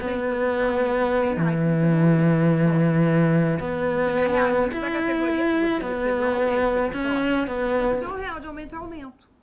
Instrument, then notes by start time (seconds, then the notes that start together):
cello
0.00 B3
1.36 E3
3.59 B3
4.72 E4
5.81 B3
6.93 C#4
7.47 B3